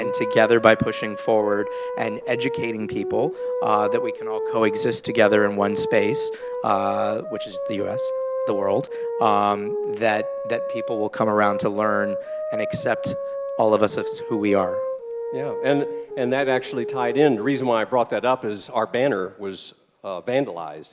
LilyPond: \new Staff \with { instrumentName = "horn" } { \time 4/4 \tempo 4 = 108 b'4 cis''4. b'4. | ais'4 fis'4 b'4. a'8~ | a'4 b'4 a'4. b'8 | cis''4 dis''8 cis''8 c''2 |
ais'4 gis'4 cis''2 | c''4 cis''4 dis''4 cis''4~ | cis''4 a'8 ais'8 c''4 ais'4~ | ais'4 gis'8 g'8 gis'2 | }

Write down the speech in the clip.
and together by pushing forward and educating people, uh, that we can all coexist together in one space, uh, which is the U.S., the world. Um, that that people will come around to learn and accept all of us as who we are. Yeah, and and that actually tied in. The reason why I brought that up is our banner was uh, vandalized.